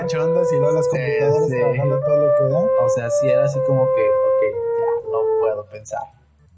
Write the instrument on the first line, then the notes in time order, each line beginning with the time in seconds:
horn
0.00 B4
1.03 A4
1.50 B4
1.80 C5
2.01 D5
2.50 C5
3.03 D5
3.52 C5
4.52 A#4
5.04 A4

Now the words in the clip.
cachondas y luego las computadoras sí. trabajando todo lo que da. O sea, sí era así como que, ok, ya no puedo pensar.